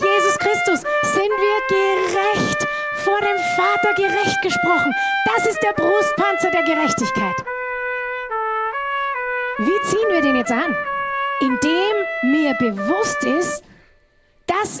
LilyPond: \new Staff \with { instrumentName = "trumpet" } { \time 4/4 \tempo 4 = 141 d''4 f''4 d''4 c''4~ | c''4 d''2~ d''8 f''8~ | f''4. g''4 f''4 g''8~ | g''8 f''8 dis''8 d''4 e''4.~ |
e''8 c''4 b'2 a'8~ | a'8 cis''4 b'4 cis''4 d''8~ | d''8 e''8 d''8 cis''4. b'4 | e''2 d''2 | }